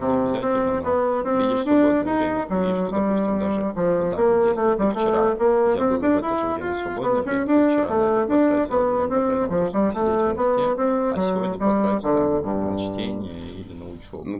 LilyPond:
\new Staff \with { instrumentName = "bassoon" } { \time 4/4 \tempo 4 = 145 c4 c'4 b4 c'4 | d'4 dis'4 fis4 g4~ | g4 f4 ais4 a8 g8 | a4 ais4 c'8 d'8 e'4 |
f'4 b8 cis'8 d'4 a4 | d'4 b4 c'4 f8 g8 | a4 b4 c'4 fis4 | g4 d4 g,2 | }